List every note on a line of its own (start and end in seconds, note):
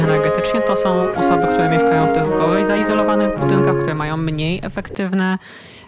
0.00 1.15 G#3
0.00 0.84 G#4
0.00 1.12 C5
0.00 1.14 D#5
0.84 1.12 F#4
1.14 1.41 C#4
1.14 1.42 F4
1.14 1.70 G#4
1.14 2.26 F5
1.41 1.68 C4
1.41 1.67 D#4
1.67 1.96 A#3
1.67 2.23 C#4
1.67 2.82 A#4
1.99 2.25 G#3
2.25 2.81 F#3
2.25 3.37 D#4
2.25 3.39 D#5
2.81 3.36 G#3
2.81 3.37 C5
3.36 3.93 C#3
3.36 3.93 F4
3.36 3.93 G#4
3.36 3.95 C#5